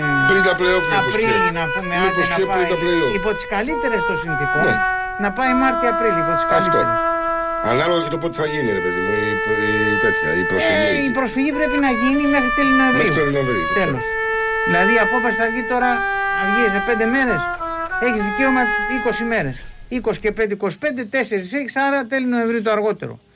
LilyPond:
\new Staff \with { instrumentName = "oboe" } { \time 4/4 \tempo 4 = 99 fis'4 b'4 a'8 b'8 cis''4 | b'2 ais'4 fis'4~ | fis'4 e'2.~ | e'2 a'2~ |
a'2. b'8 cis''8 | d''2 cis''4 a'4~ | a'2 g'2~ | g'8 f'8 e'8 fis'8 gis'2 | }